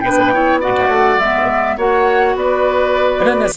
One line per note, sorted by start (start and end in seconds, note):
0.00 0.87 B3
0.00 0.33 D4
0.00 0.33 B4
0.00 0.58 G5
0.33 0.61 E4
0.33 0.60 C#5
0.60 1.19 F#4
0.60 1.76 D5
0.60 1.19 F#5
0.87 1.17 A3
1.19 1.77 G#3
1.19 1.78 B3
1.19 1.77 E5
1.77 2.35 A#3
1.77 3.52 F#4
1.77 2.35 C#5
1.77 2.37 F#5
2.35 3.51 B3
2.35 3.52 B4
2.35 3.52 D5